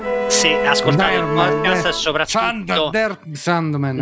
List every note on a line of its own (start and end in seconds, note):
0.00 1.01 G#3
0.00 1.02 B3
0.00 1.03 B4
0.00 1.00 E5
1.00 2.02 A3
1.00 2.05 E4
1.00 2.06 A4
1.00 2.00 C#5